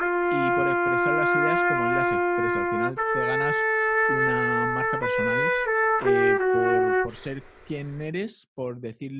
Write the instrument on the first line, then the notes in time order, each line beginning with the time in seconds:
trumpet
0.00 F4
2.97 A4
5.01 B4
5.66 A4
6.05 G4
6.39 F#4